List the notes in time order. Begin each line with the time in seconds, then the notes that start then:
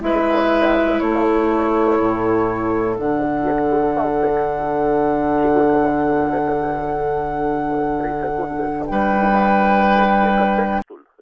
0.00 G#3 E4 B4 E5
0.99 A3 A4 C#5
1.99 A2
2.94 D3 D4 F#5
8.86 G3 B4 G5